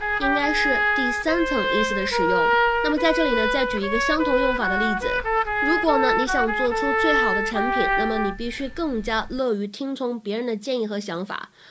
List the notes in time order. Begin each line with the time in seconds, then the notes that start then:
0.00 G#4
0.20 G4
0.40 G#4
1.27 C5
2.11 A#4
2.96 B4
3.81 C#5
4.18 B4
4.60 F#4
5.01 B4
5.24 A4
5.45 G#4
5.87 A4
6.27 F#4
6.47 G#4
6.70 A4
7.54 G4